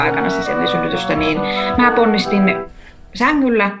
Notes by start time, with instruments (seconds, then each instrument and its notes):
0.00 bassoon A#3, clarinet C#4, oboe F#4, flute F#5
0.24 flute E5
0.44 clarinet B3, bassoon B3, flute D5
0.87 bassoon F#3, clarinet A#3, flute C#5
1.14 oboe E4
1.33 bassoon G3, clarinet B3, oboe D4, flute B4
1.55 oboe E4
1.77 bassoon D#3, oboe F#4, flute A4
2.20 bassoon E3, oboe E4, flute G4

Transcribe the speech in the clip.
aikana, siis ennen synnytystä, niin mä ponnistin sängyllä